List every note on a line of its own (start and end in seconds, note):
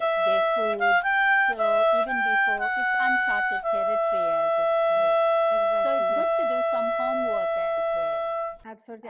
0.00 0.78 E5
0.78 1.02 F5
1.02 1.55 G5
1.57 2.07 E5
2.07 2.58 G5
2.58 3.62 F#5
3.62 8.58 E5